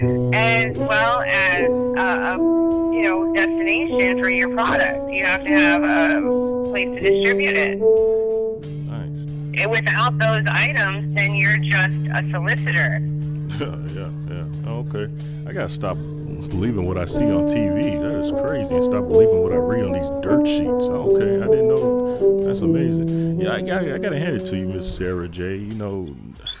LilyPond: \new Staff \with { instrumentName = "tuba" } { \time 4/4 \tempo 4 = 77 b,4 cis'4 b4 e'4~ | e'4 b4 cis'4 d'4 | b4 g4 a4 d4~ | d1~ |
d1~ | d2 d'4. cis'8 | b8 a8 b8 cis'8 d'8 b8 g8 a8 | b8 g8 e4 fis2 | }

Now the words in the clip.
as well as a, a you know destination for your product. You have to have a place to distribute it. Nice. And without those items, then you're just a solicitor. Yeah, yeah, yeah. Oh, okay. I gotta stop believing what I see on TV. That is crazy, and stop believing what I read on these dirt sheets. Oh, okay, I didn't know. That's amazing. Yeah, I got. I gotta hand it to you, Miss Sara Jay. You know,